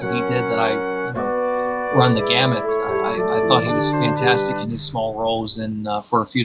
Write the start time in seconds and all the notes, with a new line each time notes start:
0.00 F#3 C#4 A#4 F#5
1.14 B3 F#4 B4 D5
1.91 A3
2.14 G#3 E4
2.62 A3 A4 C#5
2.88 G3
3.15 F#3 A3 D5
3.42 E3
3.67 D3 D4 G4
3.92 F#4 C5
4.15 G3 G4 B4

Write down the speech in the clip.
that he did that I, you know, run the gamut. I, I thought he was fantastic in his small roles in uh, For a Few